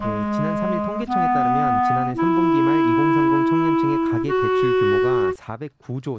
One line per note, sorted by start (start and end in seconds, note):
0.00 1.05 G#3
1.07 2.14 B3
2.14 4.26 E4
4.26 5.33 F#4